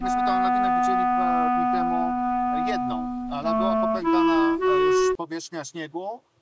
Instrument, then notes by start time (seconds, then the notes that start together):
clarinet
0.00 B3
3.42 A3
4.01 E4
4.58 F#4